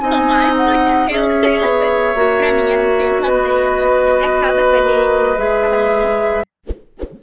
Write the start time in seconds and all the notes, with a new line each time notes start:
0.00 C4 D#4 D#5 G#5
0.56 F#5
1.09 C#4 G#4 C#5 E5
1.60 B3
2.15 A#3 F#4
3.22 B3 B4 D#5
4.83 A#3
5.37 G#3 G#4 E5